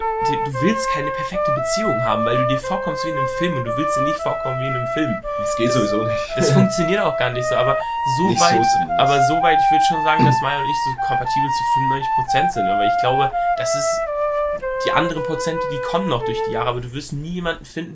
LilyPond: \new Staff \with { instrumentName = "flute" } { \time 4/4 \tempo 4 = 115 a'4 c''4. d''8 e''4 | d''4 c''2 d''4 | e''2 d''2 | e''2 dis''4 ais''4 |
g''4 f''4 g''4 a''4 | ais''4 g''8 a''8 ais''4 a''8 g''8 | f''4 g''8 f''8 e''4 d''4 | c''4 b'2 a'4 | }